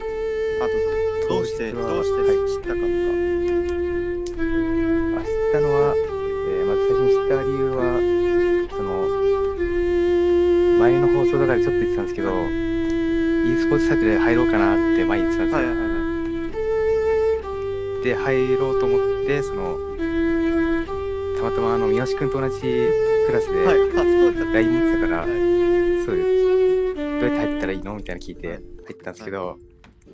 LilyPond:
\new Staff \with { instrumentName = "viola" } { \time 4/4 \tempo 4 = 69 a'2 g'4 f'4~ | f'4 e'4 a'4 g'4~ | g'4 f'4 g'4 f'4~ | f'2 e'2~ |
e'2. a'4 | g'2. e'4 | g'2 a'4 g'8 f'8 | e'4 f'4 fis'4 d'4 | }